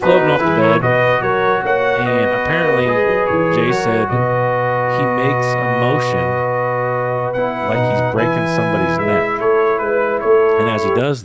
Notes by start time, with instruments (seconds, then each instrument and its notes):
0.00 tuba B3, trombone D#4, horn F#4, trumpet B4
0.39 tuba E3, trombone E4, horn G#4
0.60 horn A#4, trumpet C#5
0.81 tuba B2, trombone F#4, horn B4, trumpet D#5
1.21 tuba F#3, horn A#4, trumpet C#5
1.63 tuba A#3, horn C#5, trumpet F#5
2.05 tuba B3, horn B4, trumpet D#5
2.62 tuba A#3
2.85 tuba G#3, trombone G#4
3.06 tuba F#3
3.26 tuba E3, trumpet C#5
3.67 tuba F#3, trombone F#4, horn A#4
4.09 tuba B2, horn B4, trumpet D#5
7.33 tuba B3, trombone E4, trumpet F#5
7.73 tuba B2, trombone D#4
8.16 tuba E3, trombone E4, trumpet G#5
8.98 tuba G#3, trumpet E5
9.39 tuba A3, horn A4, trumpet C#5
9.78 tuba G#3, trumpet B4, horn B4
10.20 tuba A3, horn A4, trumpet C#5
10.82 horn G4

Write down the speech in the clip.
floating off the bed, and apparently, Jay said he makes a motion like he's breaking somebody's neck. And as he does